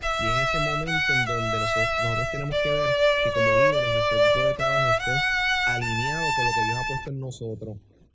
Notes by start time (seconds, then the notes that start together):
0.02 E5
0.86 F#5
1.25 E5
2.51 D5
3.34 C#5
3.72 D5
4.59 E5
4.99 F#5
5.80 A5